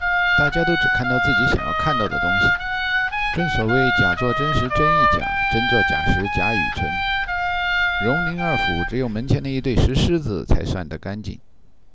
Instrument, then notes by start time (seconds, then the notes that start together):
oboe
0.00 F5
0.51 F#5
1.02 F5
1.57 D#5
2.10 F5
2.58 F#5
3.11 G#5
3.37 F#5
3.68 F5
4.16 D#5
4.69 D5
5.20 G5
6.23 G#5
6.76 G5
7.27 F5
8.37 G5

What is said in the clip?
大家都只看到自己想要看到的东西。正所谓假作真时真亦假，真作假时假与存。荣宁二府只有门前那一对石狮子才算得干净。